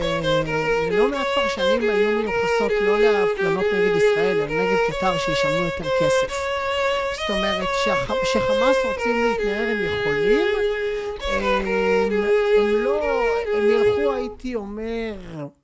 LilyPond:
\new Staff \with { instrumentName = "violin" } { \time 4/4 \tempo 4 = 134 cis''8 c''8 ais'4 gis'8 cis''4 c''8 | gis'4 ais'4 gis'4. g'8 | gis'2 ais'4 cis''4~ | cis''4 c''4 cis''2 |
dis''4 cis''4 c''2 | ais'4 gis'2.~ | gis'4 cis''8 b'8 ais'4 gis'4~ | gis'4 ais'4 gis'2 | }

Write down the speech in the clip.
ללא מעט פרשנים היו מיוחסות לא להפגנות נגד ישראל, אלא נגד קטר שישלמו יותר כסף. זאת אומרת, שהח- שחמאס רוצים להתנער הם יכולים, הם, הם לא, הם ילכו הייתי אומר